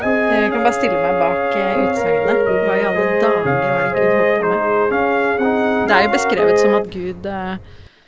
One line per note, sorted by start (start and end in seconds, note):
0.00 0.47 C4
0.00 1.95 G#4
0.00 0.49 D#5
0.00 0.50 G#5
0.47 1.69 C#4
0.47 2.93 C#5
0.47 2.45 F5
1.74 1.98 C4
1.95 2.22 A#3
1.95 2.93 A#4
2.22 2.46 G#3
2.45 2.94 F#3
2.45 3.42 D#5
2.93 3.43 G#3
2.93 4.40 G#4
2.93 3.42 C5
3.42 3.93 C#3
3.42 3.90 C#5
3.42 3.94 F5
3.90 4.90 G#3
3.90 4.39 C5
3.90 4.42 D#5
4.41 4.89 D#4
4.41 6.11 G#4
4.41 4.91 C5
4.89 5.38 C#4
4.89 5.37 C#4
4.89 5.38 F5
5.37 5.86 C4
5.37 5.90 D#4
5.37 5.87 F#5
5.86 6.35 C#4
5.86 6.10 F4
5.86 6.36 F5
6.10 6.35 F#4
6.10 6.38 A#4
6.36 6.85 G#3
6.36 6.85 G#4
6.36 6.87 C5
6.36 6.86 D#5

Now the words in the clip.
Jeg kan bare stille meg bak utsagnet. Hva i alle dager var det Gud holdt på med? Det er jo beskrevet som at Gud uh,